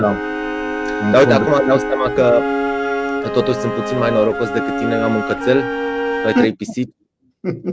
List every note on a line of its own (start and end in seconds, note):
0.00 2.17 C4
0.00 2.16 D#4
0.00 5.36 G#4
0.00 2.15 F#5
2.17 3.22 C#4
2.17 3.24 C#4
2.17 3.23 F5
3.22 4.30 G#3
3.22 4.29 C4
3.22 4.30 D#5
4.30 6.44 C#4
4.30 5.38 C#4
4.30 5.37 F5
5.38 6.44 A#3
5.38 6.44 A#4
5.38 6.44 G5